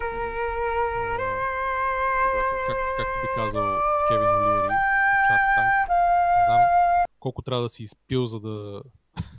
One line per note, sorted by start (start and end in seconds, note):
0.00 1.18 A#4
1.18 3.53 C5
3.53 4.68 D5
4.68 5.86 G5
5.88 7.05 F5